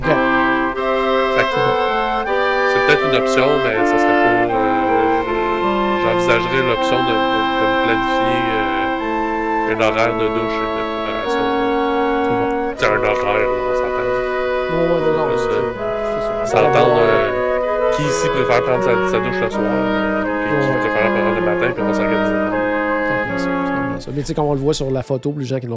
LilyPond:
<<
  \new Staff \with { instrumentName = "flute" } { \time 4/4 \tempo 4 = 80 c''4 e''4 fis''4 g''4 | e''4 f''4 g''4 a''4~ | a''4 g''2. | a''4 e''2 fis''4~ |
fis''4 dis''2.~ | dis''4 e''4 fis''8 e''8 dis''4 | cis''2 dis''4 c''4~ | c''8 cis''8 dis''4 c''4 cis''4 | }
  \new Staff \with { instrumentName = "oboe" } { \time 4/4 g'4 c''2 d''4~ | d''16 c''8. a'4 c''2~ | c''1~ | c''4 cis''2.~ |
cis''4 b'2.~ | b'2 cis''4. b'8~ | b'4 ais'8 gis'8 ais'4 gis'4~ | gis'4 ais'4 gis'2 | }
  \new Staff \with { instrumentName = "clarinet" } { \time 4/4 e'4 g'4 a'4 g'4~ | g'4 f'4 e'4 f'4~ | f'4 e'2.~ | e'2. cis'4~ |
cis'4 fis'2.~ | fis'4 gis'4 fis'4. gis'16 a'16 | gis'4 fis'4 dis'2 | f'4 dis'2 cis'4 | }
  \new Staff \with { instrumentName = "bassoon" } { \time 4/4 c4 c'4 b8 a8 b4 | c'4 d'4 c'8 ais8 a8 g8 | f4 c'2. | a2. ais4~ |
ais4 b2. | ais4 gis4 ais4 b4 | e4 fis4 g4 gis4 | g8 f8 g4 gis4 f4 | }
>>